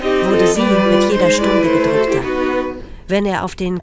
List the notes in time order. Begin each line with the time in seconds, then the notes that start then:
0.00 C4 D#4 G4 D#5
0.27 F4 A4
0.55 G3 G4 B4 D5
0.84 F4
1.10 G#3 D#4 C5
1.37 E4 B4 D5
1.62 A3 C5
1.93 F#4 A4
2.07 E4 G4
2.22 B3 D#4 F#4 B4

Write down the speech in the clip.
wurde sie mit jeder Stunde gedrückter. Wenn er auf den